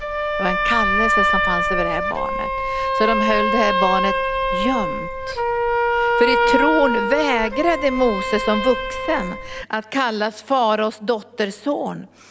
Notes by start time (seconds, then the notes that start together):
0.00 D5
2.15 C5
5.35 A#4
7.51 C5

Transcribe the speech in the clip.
Det var en kallelse som fanns över det här barnet. Så de höll det här barnet gömt. För i tron vägrade Mose som vuxen att kallas faraos dotterson.